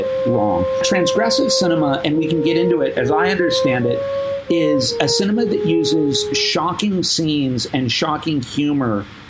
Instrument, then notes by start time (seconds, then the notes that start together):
horn
0.00 C5
2.13 A#4
2.95 G#4
3.36 C5
3.79 C#5
4.45 C5
4.87 A#4
5.29 G#4